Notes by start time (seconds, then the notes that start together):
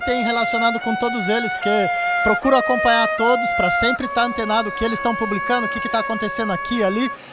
0.00 F5
0.80 F#5
1.61 F5
2.43 D#5
3.17 F5
4.01 C#5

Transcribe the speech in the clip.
tem relacionado com todos eles, porque procuro acompanhar todos para sempre estar antenado o que eles estão publicando, o que está acontecendo aqui ali,